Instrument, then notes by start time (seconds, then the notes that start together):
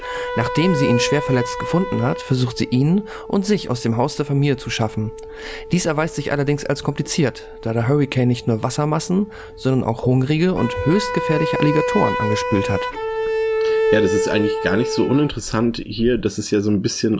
violin
0.00 B4
2.34 A4
10.57 B4
12.94 A4